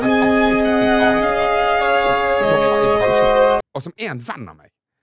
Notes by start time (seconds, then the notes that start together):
0.00 C4 G#4 D#5 G#5
0.64 F#5
1.19 C#4 F5
1.80 C#5
2.40 G#3 D#5
3.00 F#4 C5